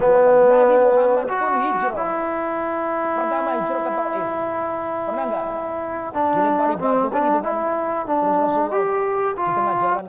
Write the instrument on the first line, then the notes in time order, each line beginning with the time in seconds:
trombone
0.00 B3
1.28 F#4
1.96 E4
6.13 D4
6.78 C4
7.12 D4
7.43 E4
8.06 D4
8.71 G4
9.36 F4